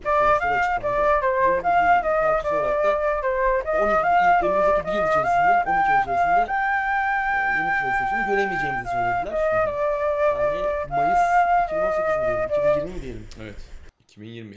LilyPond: \new Staff \with { instrumentName = "flute" } { \time 4/4 \tempo 4 = 149 d''4 f''4 d''4 c''4 | f''4 dis''4 d''2 | c''4 dis''4 f''4 d''4 | dis''4 f''4 g''4 f''4 |
g''1~ | g''2 f''4 dis''4 | d''2. f''4~ | f''4 dis''2 d''4 | }